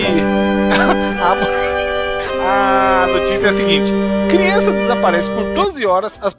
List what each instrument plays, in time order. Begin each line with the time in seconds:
0.00 double bass G3, viola D4, violin B4 G5
1.13 double bass B3, viola G4, violin D5
2.25 double bass C4, violin C5 D#5
3.41 double bass G3, violin A#4 D5